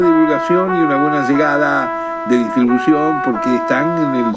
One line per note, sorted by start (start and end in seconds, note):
0.00 0.67 E4
0.67 1.33 F#4
1.33 2.67 E4
2.68 3.34 F#4
3.34 4.34 E4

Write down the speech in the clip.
divulgación y una buena llegada de distribución porque están en el